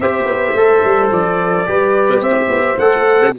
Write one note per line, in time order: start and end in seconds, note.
0.00 0.24 C4
0.00 0.56 G4
0.00 1.68 C5
0.00 1.09 E5
0.24 0.52 B3
0.55 0.83 A3
0.55 1.66 A4
0.84 1.11 G3
1.11 1.66 F3
1.11 2.22 D5
1.66 2.20 G3
1.66 2.77 G4
1.66 2.22 B4
2.20 2.48 C4
2.20 3.32 C5
2.20 2.78 E5
2.48 2.75 B3
2.77 3.32 A3
2.77 3.32 A4
2.77 3.32 F#5